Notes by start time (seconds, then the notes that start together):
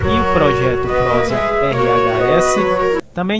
0.00 F#3 F#4 A#4 C#5
0.84 B3 B4 D#5
1.08 A#3
1.28 G#3 G#4 E5
1.71 A#3 F#4 C#5
2.16 B3 D#5
2.38 B4
2.56 F#3 C#5
2.80 A#4
2.92 E4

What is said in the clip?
e o projeto Prosa RHS. Também